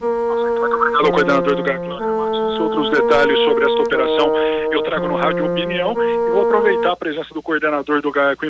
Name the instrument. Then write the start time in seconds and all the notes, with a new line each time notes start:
bassoon
0.00 A#3
1.01 F3
1.98 A3
2.95 A#3
3.90 D#3
4.95 F3
5.94 A#3